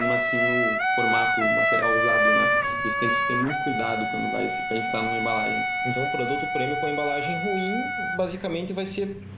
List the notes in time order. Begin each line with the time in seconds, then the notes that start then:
0.00 E5
0.79 F#5
1.40 E5
1.81 D5
2.62 C#5
3.49 F#5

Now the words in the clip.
mas sim o formato, o material usado, né? Isso tem que se ter muito cuidado quando vai se pensar numa embalagem. Então, um produto premium com embalagem ruim, basicamente vai ser